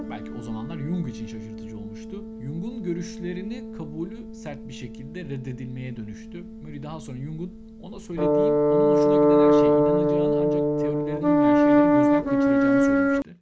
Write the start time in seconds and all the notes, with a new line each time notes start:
0.00 A3
8.16 D3
11.20 D4
12.24 C#4